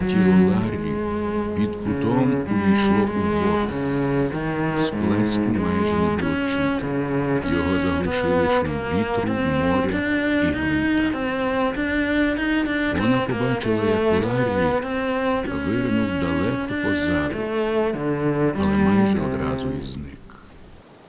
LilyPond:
\new Staff \with { instrumentName = "cello" } { \time 4/4 \tempo 4 = 97 fis4 gis2 cis4 | g4 gis4 cis4 dis4 | gis,4 gis4 cis'4 cis4 | cis'4 b4 ais4 c'4 |
d'4 dis'4 c'4 d'4 | dis'8 d'8 c'8 ais8 a4 b4 | c'4 cis'2 d'4 | a4 d4 g4 c4 | }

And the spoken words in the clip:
тіло Ларрі під кутом увійшло у воду. Сплеску майже не було чути. Його заглушили шум вітру, моря і гвинта. Вона побачила, як Ларрі виринув далеко позаду, але майже одразу і зник.